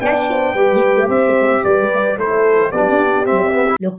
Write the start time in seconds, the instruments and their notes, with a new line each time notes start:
0.00 tuba B3, trombone D4, horn D5, trumpet G5
0.29 horn C5
0.53 tuba G3, trombone G4, horn B4
1.06 tuba C4, horn C5, trumpet E5
1.63 tuba G3, horn B4, trumpet D5
2.17 tuba A3, trombone E4, horn A4, trumpet C5
2.71 tuba B3, trombone D4, horn G4, trumpet D5
3.25 trombone C4, tuba C4, trumpet E5
3.52 trombone B3
3.68 trombone E4